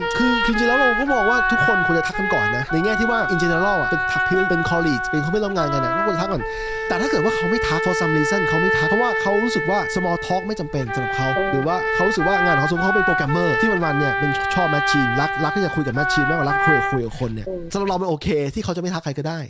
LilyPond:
\new Staff \with { instrumentName = "oboe" } { \time 4/4 \tempo 4 = 113 ais'4 gis'4 fis'2 | gis'4 fis'2.~ | fis'2~ fis'8 e'4. | a'1~ |
a'1~ | a'8 g'4. a'4 g'4 | fis'4 a'4 g'2~ | g'2 fis'4 g'4 | }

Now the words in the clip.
คือจริงๆแล้วเราก็มองว่าทุกคนควรจะทักกันก่อนนะในแง่ที่ว่า in general อะเป็นทักเป็น colleague เป็นเพื่อนร่วมงานกันน่ะก็ควรจะทักก่อน แต่ถ้าเกิดว่าเขาไม่ทัก for some reason เขาไม่ทัก เพราะว่าเขารู้สึกว่า small talk ไม่จำเป็นสำหรับเขา หรือว่าเขารู้สึกว่างานของเขาสมมติเขาเป็นโปรแกรมเมอร์ที่วันๆเนี่ยเป็นชอบ machine รักรักที่จะคุยกับ machine มากกว่ารักคุยกับคุยกับคนเนี่ยสำหรับเรามันโอเค ที่เขาจะไม่ทักใครก็ได้